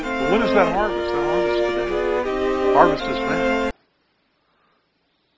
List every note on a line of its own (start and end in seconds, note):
0.00 0.74 A3
0.00 0.74 C4
0.00 0.75 C5
0.00 0.39 F5
0.39 0.76 D#5
0.74 1.87 A#3
0.74 2.23 F4
0.74 1.86 A#4
0.74 2.24 D5
1.88 2.26 B3
1.88 2.23 G#4
2.23 2.99 C4
2.23 2.61 D#4
2.23 2.97 G4
2.23 2.98 D#5
2.61 2.98 D4
2.98 3.71 A3
2.98 3.71 C4
2.98 3.71 C5
2.98 3.71 F5